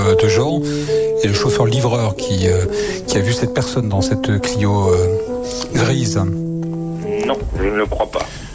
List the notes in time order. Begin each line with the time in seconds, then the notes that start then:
0.02 A3
0.45 D3
0.86 A3
1.33 G#3
1.72 C#4
2.18 B3
2.39 A3
2.63 G#3
2.85 F#3
3.05 B3
3.96 C4
4.38 B3
4.83 A3
5.26 B3
5.70 E3
7.02 G#3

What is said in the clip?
Dejean et le chauffeur livreur qui euh, qui a vu cette personne dans cette Clio euh, grise Non, je ne le crois pas.